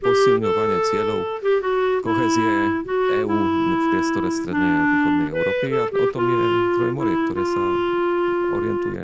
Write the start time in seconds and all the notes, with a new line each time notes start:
0.01 G4
0.40 A4
1.42 G4
1.61 F#4
2.03 E4
2.85 F#4
3.25 E4
4.49 D4
5.31 B4
5.69 A4
5.91 G4
6.15 F4
6.96 E4
7.33 F4